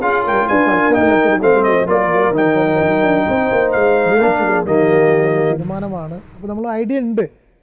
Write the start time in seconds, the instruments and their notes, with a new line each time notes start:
0.00 tuba C#4, trombone F4, horn G#4, trumpet F5
0.23 horn A#4, trumpet G5
0.47 tuba D4, horn B4, trumpet G#5
0.68 horn A#4
0.92 trombone D#4, tuba D#4, trumpet G5
1.40 tuba A3, trombone C4, horn C5, trumpet F5
1.63 trumpet D#5
1.86 tuba A#3, trombone F4, horn A#4, trumpet D5
2.30 tuba D#3, trombone D#4
2.36 trumpet G5
2.81 tuba D#4
3.02 tuba D4
3.27 tuba C4, horn C5
3.51 tuba A#3
3.71 tuba G#3, trumpet F5
4.18 tuba A#3, trombone D4, horn A#4
4.43 horn G#4
4.66 tuba D#3, trombone A#3, horn G4, trumpet D#5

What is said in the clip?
ഒരു തർക്കമില്ലാത്ത രൂപത്തിൽ ഇതിനെ ഉപയോഗപ്പെടുത്താൻ കയ്യും മെയ്യും ഉപയോഗിച്ചുകൊണ്ട് മുന്നോട്ട് പോകാനുള്ള തീരുമാനമാണ്. അപ്പോൾ നമ്മൾ ഐഡിയ ഉണ്ട്.